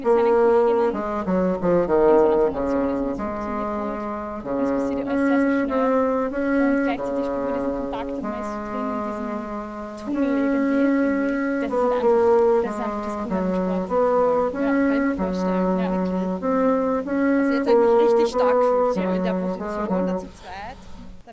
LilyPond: \new Staff \with { instrumentName = "bassoon" } { \time 4/4 \tempo 4 = 95 ais4. gis8 fis8 f8 dis4 | cis4 gis2 cis4 | cis'4 c'4 cis'4 cis4~ | cis4 gis2. |
cis'2~ cis'8 b8 ais4 | gis4 fis4 b4 cis'4 | fis2 c'4 cis'4 | ais4 b4 fis4 gis8 fis8 | }